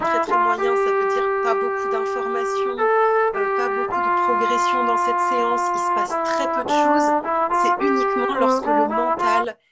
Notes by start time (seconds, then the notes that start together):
0.00 E4
0.30 F4
0.57 G4
2.77 A4
3.33 G4
3.91 F4
6.09 E4
6.67 D4
7.24 E4
7.50 F4
7.79 G4
8.33 C4
8.65 D4
8.89 E4
9.17 F4